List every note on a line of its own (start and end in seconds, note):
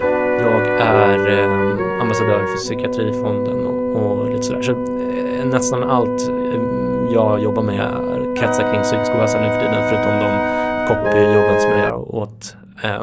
0.00 0.85 B3
0.00 1.78 D4
0.00 0.87 F#4
0.00 1.77 B4
0.87 1.77 G3
0.87 1.75 B4
1.75 2.62 F#3
1.75 8.39 F#4
1.75 2.64 A#4
1.75 2.63 C#5
2.62 11.00 B3
2.62 11.02 B4
2.62 8.35 D#5
8.35 11.90 D#4
8.35 11.00 F#5
11.02 11.90 G#3
11.02 11.90 C5
11.02 11.90 G#5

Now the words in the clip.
Jag är eh, ambassadör för psykiatrifonden och, och lite sådär. Så eh, nästan allt eh, jag jobbar med kretsar kring psykisk ohälsa nu för tiden förutom de copyjobben som jag gör åt eh,